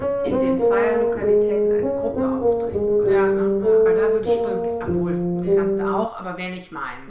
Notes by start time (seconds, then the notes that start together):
0.00 C#4
0.31 C4
0.59 A#3
1.21 G#3
1.82 C#4
2.15 C4
2.41 A#3
2.73 G#3
3.04 G3
3.62 A3
4.25 A#3
4.87 F3
5.46 G3